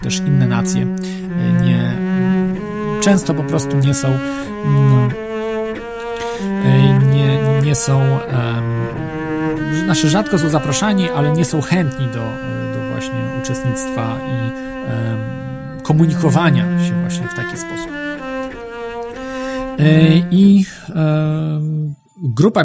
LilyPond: \new Staff \with { instrumentName = "cello" } { \time 4/4 \tempo 4 = 94 fis2 f4 fis4 | gis4 cis4 cis'4 gis4 | a4 ais4 g4 a4 | ais4 ais,4 dis4 dis'4 |
d'8 c'8 b4 c'2~ | c'1~ | c'4 f2 f'8 e'8 | d'8 c'8 ais4 c'4 f4 | }